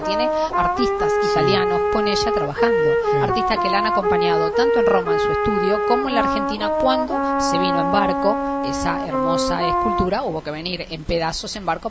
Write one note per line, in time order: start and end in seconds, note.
0.00 0.50 D#4
0.52 0.76 F4
0.76 0.99 G4
0.99 2.50 G#4
2.57 3.03 A#4
3.03 3.28 G#4
3.28 3.54 F#4
3.55 4.02 F4
4.02 4.52 G#4
4.53 5.03 A#4
5.05 6.06 G#4
6.06 6.57 C#4
6.60 7.08 D#4
7.08 9.08 C#4
9.08 9.59 C4
9.59 10.09 F4